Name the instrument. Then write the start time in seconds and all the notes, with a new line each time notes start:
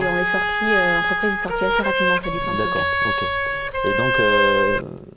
oboe
0.00 G#4
1.49 A#4
1.83 C5
2.23 C#5
3.73 C5